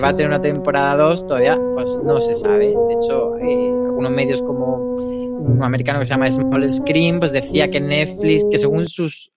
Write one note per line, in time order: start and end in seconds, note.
0.03 1.35 F#3
1.35 2.03 B3
2.05 2.39 A#3
2.42 2.74 G#3
2.74 3.40 A#3
3.40 5.44 B3
5.46 6.12 B2
6.12 6.80 C4
6.80 7.48 C#4
7.51 8.17 F#3
8.17 8.85 G#3